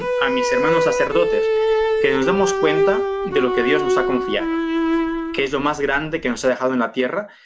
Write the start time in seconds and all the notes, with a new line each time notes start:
0.00 B4
1.11 A4
2.23 G4
3.30 F#4
4.38 E4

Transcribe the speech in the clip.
a mis hermanos sacerdotes? Que nos demos cuenta de lo que Dios nos ha confiado, que es lo más grande que nos ha dejado en la tierra,